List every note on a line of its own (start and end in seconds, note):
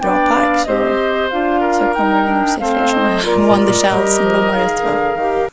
0.00 0.65 B3
0.00 0.67 D4
0.00 0.66 D5
0.00 0.32 G5
0.34 0.64 F5
0.64 1.30 C4
0.64 1.30 G4
0.64 1.60 C5
0.64 1.28 D#5
1.30 1.96 D4
1.30 1.95 F4
1.30 1.93 F5
1.60 2.57 A#4
1.93 2.25 D#4
1.93 2.60 D#4
1.93 2.58 G5
2.25 2.58 D4
2.58 3.23 A3
2.58 3.21 C4
2.58 3.25 C5
2.58 2.90 F5
2.90 3.23 D#5
3.21 3.56 A#3
3.21 3.86 F4
3.21 5.49 A#4
3.21 3.89 D5
3.58 3.90 G#3
3.89 4.21 G3
3.89 4.53 G4
3.89 4.51 D#5
4.21 4.53 F3
4.51 4.81 D#3
4.51 5.17 G#4
4.51 5.48 F5
4.81 5.14 D3
5.15 5.47 D#3
5.15 5.49 G4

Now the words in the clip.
bra park så, så kommer vi nog se fler sådana här Wonder Child som blommar ut tror jag.